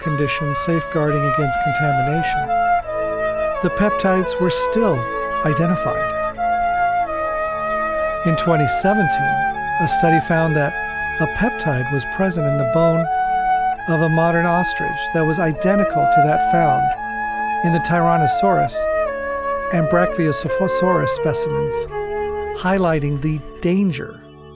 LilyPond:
\new Staff \with { instrumentName = "flute" } { \time 4/4 \tempo 4 = 85 cis''4. dis''8 f''4 fis''8 f''8 | dis''4 cis''4 b'4 cis''4 | dis''4 f''4 dis''2 | f''8 g''4 gis''8 g''8 gis''4.~ |
gis''4. e''4 fis''4 gis''8~ | gis''2 dis''8 f''8 fis''4 | gis''4. fis''8 f''8 dis''8 cis''4 | dis''8 cis''8 c''4 ais'4 gis'4 | }